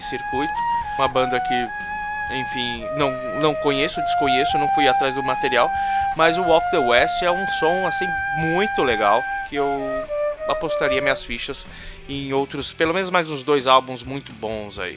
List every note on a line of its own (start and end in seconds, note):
0.00 0.54 G#5
0.54 0.82 A#5
0.83 1.11 G#5
1.12 1.65 F#5
1.65 2.78 G#5
2.78 3.90 D#5
3.93 4.48 F5
4.48 5.03 G5
5.03 5.59 G#5
5.59 6.15 G5
6.19 7.25 F5
7.25 9.50 G5
9.54 9.77 F5
9.77 10.06 D#5
10.07 10.35 D5
10.36 10.64 D#5
10.66 11.22 D5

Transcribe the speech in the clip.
circuito. Uma banda que, enfim, não, não conheço, desconheço, não fui atrás do material. Mas o Walk the West é um som, assim, muito legal, que eu apostaria minhas fichas em outros, pelo menos mais uns dois álbuns muito bons aí.